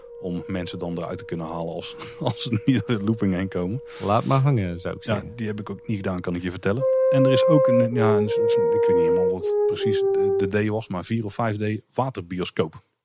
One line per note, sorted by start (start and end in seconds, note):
0.00 6.75 A#4
6.78 7.91 C5
7.92 8.26 G#4
8.26 9.39 A#4
9.39 9.77 G#4
9.78 10.53 G4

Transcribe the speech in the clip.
om mensen dan eruit te kunnen halen als, als ze niet door de looping heen komen. Laat maar hangen, zou ik Ja, zeggen. die heb ik ook niet gedaan, kan ik je vertellen. En er is ook een, ja, een, ik weet niet helemaal wat precies de, de D was, maar 4 of 5D waterbioscoop.